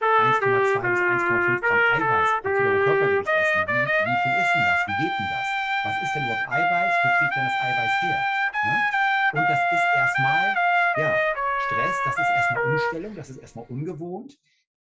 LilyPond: \new Staff \with { instrumentName = "trumpet" } { \time 4/4 \tempo 4 = 148 a'4 g'4 f'2 | ais'4 a'4 g'2 | dis''4 d''8 dis''8 f''2 | g''1 |
f''2 g''2~ | g''4 gis''4 g''4 f''4~ | f''4 g''4 f''4 dis''4 | cis''2 f''4 ais'4 | }